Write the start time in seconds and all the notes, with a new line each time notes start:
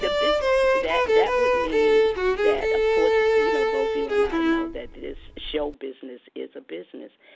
0.00 D5
0.40 C5
0.89 B4
1.07 A4
1.25 B4
1.71 A4
2.16 F#4
2.36 G#4
2.61 A4
4.08 G#4
4.31 E4